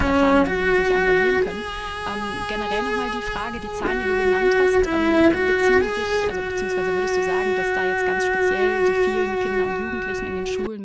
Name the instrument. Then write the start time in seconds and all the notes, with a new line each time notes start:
cello
0.00 C#4
0.46 F#4
1.42 G#4
3.86 F#4
4.84 E4
5.33 F#4
5.81 G#4
6.29 F#4